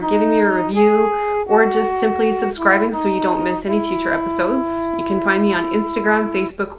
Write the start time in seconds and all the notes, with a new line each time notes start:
0.00 D#4
0.73 G#4
1.44 F#4
2.54 E4
2.89 D#4
3.63 E4